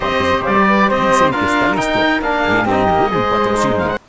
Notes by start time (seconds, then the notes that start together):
0.00 C4 G4 C5 D#5
0.46 G3 D5
0.67 B4
0.88 C4 C5 D#5
1.31 D4 F4 A#4 F5
1.76 D#4 G5
2.21 A#3 D4 F5
2.43 G#4
2.64 C4 D#4 G4
2.70 D#5
2.89 A#3
3.10 G#3 G#4 C5
3.55 D#4
3.78 F5
3.88 F#5